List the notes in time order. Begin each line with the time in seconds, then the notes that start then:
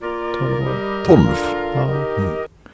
0.00 A#3 F4 A#4 D5
0.60 G3 G4 D#5
1.23 D3 F4 F5
1.84 D#3 G4 D#5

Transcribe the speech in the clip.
12 år. 12. Ja. Mm.